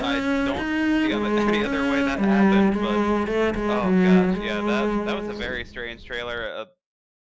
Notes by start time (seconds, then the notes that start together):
0.00 C#4
0.57 D#4
1.10 G#3
1.64 C#4
2.17 G3
2.72 G#3
3.27 A3
3.54 G#3
3.82 F#3
4.33 G#3